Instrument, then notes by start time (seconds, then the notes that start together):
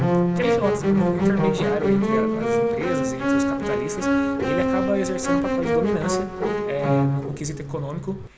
double bass
0.00 F3
0.41 A#3
0.61 G#3
0.82 G3
0.98 F3
1.20 G3
1.38 D#3
1.61 G#3
1.82 G3
2.01 A3
2.41 A#3
2.83 C4
3.19 C#4
3.60 G#3
3.99 C#4
4.43 C4
5.23 C#4
5.43 C4
5.64 A#3
5.83 G#3
6.01 F#3
6.44 G#3
6.83 C#3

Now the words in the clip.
de agiotas, um intermediário entre as empresas e entre os capitalistas, e ele acaba exercendo um papel de dominância é, no, no quesito econômico